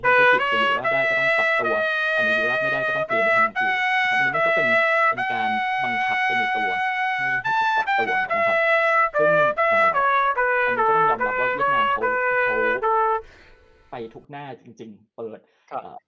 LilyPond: \new Staff \with { instrumentName = "trumpet" } { \time 4/4 \tempo 4 = 145 b'4 cis''4 e''2 | dis''2.~ dis''8 e''8~ | e''8 fis''2 e''4.~ | e''8 fis''2.~ fis''8~ |
fis''2 a''4 g''8 fis''8 | e''2 d''4 e''4 | cis''4 b'4 a'4 b'4 | cis''4 b'2 a'4 | }